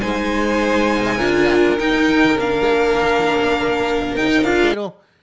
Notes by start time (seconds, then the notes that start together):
0.00 G#3 D#4 C5 G#5
1.16 D4 F4 A#4
1.78 D#4 G5
2.38 A#3 D4 F5
4.15 D#4 G5
4.43 D4 F4 F5